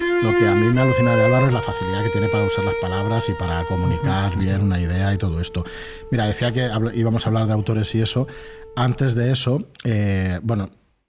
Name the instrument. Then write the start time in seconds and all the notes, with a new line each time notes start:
violin
0.00 F4
0.74 C5
1.49 A#4
4.43 A4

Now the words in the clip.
Lo que a mí me alucina de Álvaro es la facilidad que tiene para usar las palabras y para comunicar bien una idea y todo esto. Mira, decía que íbamos a hablar de autores y eso. Antes de eso, eh, bueno,